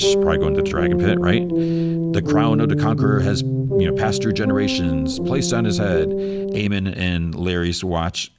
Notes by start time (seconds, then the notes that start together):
0.00 G3
0.76 F3
1.48 E3
2.25 D3
2.96 C3
3.69 G3
4.43 C4
5.18 F3
5.90 G3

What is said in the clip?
She's probably going to the dragon pit, right? The crown of the conqueror has you know passed through generations, placed on his head. Aemon and Larys watch.